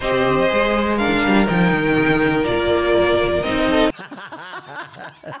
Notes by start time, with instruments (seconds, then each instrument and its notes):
0.00 cello C4, viola G4, violin C5 D#5
0.48 cello G#3, viola G#4
0.97 viola D4, violin A#4 F5
1.23 cello G3
1.47 cello F3, viola D#4, violin G5
1.72 cello D#3
2.44 cello A#3, viola F4, violin D5
3.42 cello C4, viola D#4, violin D#5
3.70 violin A4